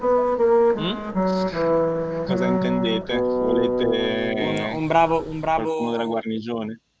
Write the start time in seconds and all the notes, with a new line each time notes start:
0.00 B3
0.37 A#3
0.74 G#3
1.14 F#3
1.51 E3
2.27 F#3
3.08 B2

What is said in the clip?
Mm? Cosa intendete? Volete Un, un bravo, un qualcuno della bravo, guarnigione?